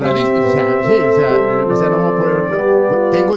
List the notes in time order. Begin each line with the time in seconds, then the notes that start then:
0.00 C4 G4 E5
0.41 B3
0.84 A3 A4
1.29 G3
1.64 F3 D5
2.49 G3 B3 G4
2.91 F4